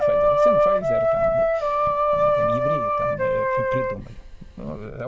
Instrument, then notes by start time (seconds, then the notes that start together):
flute
0.00 D5
0.80 E5
1.60 D5
3.18 C5